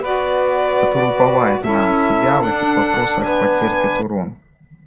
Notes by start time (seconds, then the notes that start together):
0.00 B3 F#4 B4 D5
1.63 C#4 E4 A4 E5
2.41 D4 F#5
3.23 B3 B4 G#5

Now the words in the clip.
который уповает на себя в этих вопросах, потерпит урон.